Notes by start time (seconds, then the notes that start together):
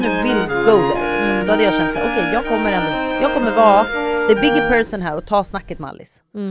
0.00 G#3 D#4 C5 G#5
0.27 A#4 F#5
0.46 C#3 F4 G#4 F5
0.75 A#5
0.95 D4 A#4 G#5
1.45 D#4 G5
1.93 A#3 D4 G#5
2.42 D#4 G5
2.68 D4
2.92 C4 C5
3.15 A#3
3.40 G#3 F5
3.87 A#3 D4 A#4
4.35 D#3 A#3 G5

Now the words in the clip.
nu vill go there liksom, då hade jag känt så här, okej jag kommer ändå, jag kommer vara the bigger person här och ta snacket med Alice.